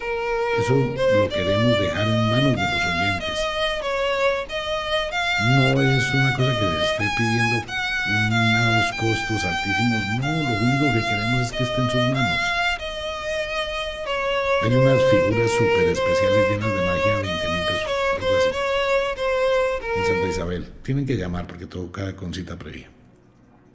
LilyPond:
\new Staff \with { instrumentName = "violin" } { \time 4/4 \tempo 4 = 94 ais'4. c''8 d''4 dis''4 | f''4 dis''4 cis''4 dis''4 | f''4 fis''4 dis''4 gis''4 | fis''4 f''4 g''2 |
f''2 dis''4 f''4 | dis''2 cis''4 c''4 | ais'4 c''4 cis''4 dis''4 | cis''8 c''8 cis''4 c''4 ais'4 | }